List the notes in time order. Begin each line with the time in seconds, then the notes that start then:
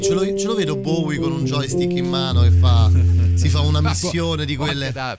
0.00 G3
0.86 F3
1.16 E3
1.40 C3
1.72 F3
2.29 F2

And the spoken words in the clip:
ce lo, ce lo vedo Bowie con un joystick in mano e fa, si fa una Ma può- missione di può quelle. anche da-